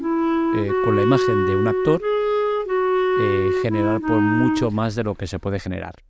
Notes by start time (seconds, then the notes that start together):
0.00 E4
0.65 F#4
1.99 G#4
2.65 F#4
3.66 E4
3.99 D#4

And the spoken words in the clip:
eh, con la imagen de un actor, generar por mucho más de lo que se puede generar.